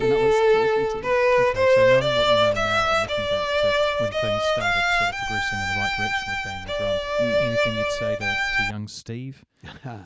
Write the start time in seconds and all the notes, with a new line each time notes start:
0.00 A4
1.03 B4
1.54 C5
2.01 D5
2.55 E5
3.08 D5
4.11 D#5
4.60 F5
5.11 G5
6.67 D5
8.20 G5